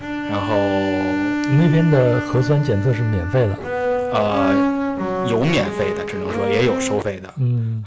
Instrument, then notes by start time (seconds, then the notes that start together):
double bass
0.00 D4
3.63 B3
4.29 C#4
4.97 F#3
5.63 G#3
6.32 A#3
6.65 C4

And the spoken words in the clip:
然后那边的核酸检测是免费的。呃有免费的，只能说也有收费的，嗯。